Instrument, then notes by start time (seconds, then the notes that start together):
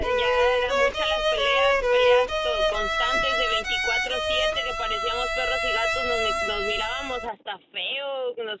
violin
0.02 B4
0.68 C#5
0.94 D#5
1.37 C#5
1.81 B4
2.28 D#5
2.74 E5
3.63 F#5
4.10 D#5
4.54 E5